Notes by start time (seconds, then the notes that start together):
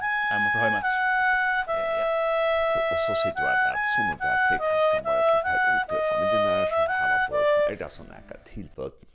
0.00 G#5
0.82 F#5
1.66 E5
3.35 F#5
3.73 G#5
4.19 F#5
4.58 D#5
5.04 E5
5.43 F#5
5.88 D#5
6.70 E5
6.87 F#5
7.30 D5